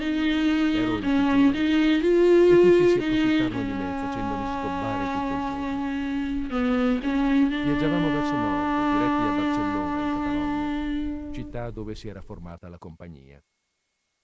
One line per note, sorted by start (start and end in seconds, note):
0.00 1.00 D#4
1.03 1.53 C#4
1.54 2.02 D#4
2.02 2.99 F4
2.99 3.49 D#4
3.53 6.50 C#4
6.50 7.00 B3
7.02 7.50 C#4
7.50 11.50 D4